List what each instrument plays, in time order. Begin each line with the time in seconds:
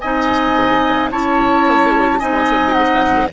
0.00 bassoon C4, clarinet D#4, oboe D#5, flute G#5
1.11 bassoon C#4, clarinet E4, oboe C#5, flute A5
2.19 bassoon C4, clarinet D#4, oboe D#5, flute G#5
2.72 flute F#5